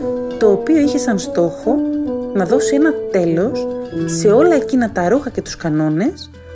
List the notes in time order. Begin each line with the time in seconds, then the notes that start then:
0.00 B3
0.40 A#3
0.82 B3
1.23 C#4
1.64 D4
2.05 B3
2.47 A3
3.29 F#3
3.50 B3
3.92 E3
4.33 A3